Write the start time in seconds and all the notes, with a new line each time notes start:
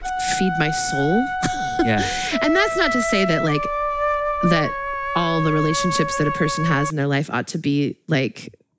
0.02 F#5
2.31 E5
3.47 D5
4.63 C#5